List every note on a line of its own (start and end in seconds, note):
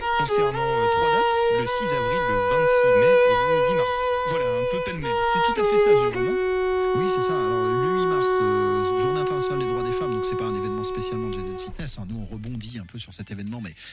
0.00 0.28 A#4
0.28 0.54 G#4
0.54 1.64 A#4
1.64 4.97 B4
5.02 5.57 A#4
5.57 6.12 G#4
6.14 11.70 F#4